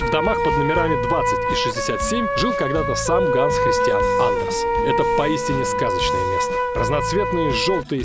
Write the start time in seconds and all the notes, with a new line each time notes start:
0.00 A#4
0.86 B4
1.75 C#5
3.05 B4
4.35 A#4
5.21 B4